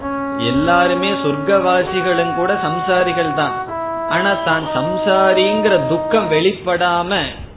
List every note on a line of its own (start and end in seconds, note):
0.00 1.85 C#4
1.86 3.68 F#4
3.68 4.60 E4
4.64 6.44 D#4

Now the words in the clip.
எல்லாருமே சொர்க்கவாசிகளும் கூட சம்சாரிகள் தான். ஆனா தான் சம்சாரிங்கிற துக்கம் வெளிப்படாம